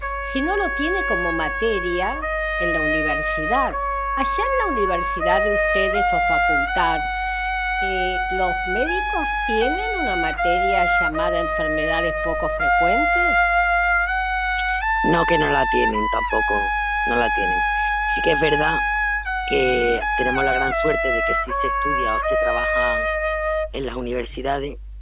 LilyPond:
\new Staff \with { instrumentName = "trumpet" } { \time 4/4 \tempo 4 = 81 cis''2. dis''4~ | dis''4 cis''2 dis''4 | f''4 fis''2. | gis''4 fis''4 f''4 dis''4~ |
dis''4 f''2 fis''4 | a''4. b''8 gis''2~ | gis''2 fis''4 gis''8 fis''8 | e''4 cis''4 dis''2 | }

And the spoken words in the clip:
si no lo tiene como materia en la universidad. Allá en la universidad de ustedes o facultad, eh, ¿los médicos tienen una materia llamada enfermedades poco frecuentes? No, que no la tienen tampoco, no la tienen. Sí que es verdad que tenemos la gran suerte de que sí se estudia o se trabaja en las universidades,